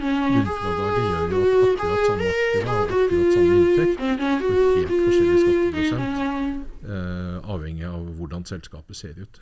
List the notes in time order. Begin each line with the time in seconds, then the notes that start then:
0.00 C#4
0.45 G#4
1.31 F#4
1.78 G#4
2.19 A#4
2.67 G#4
2.89 F#4
3.08 F4
3.98 C4
4.18 C#4
4.40 F#4
4.89 F4
5.73 D#4
5.96 C#4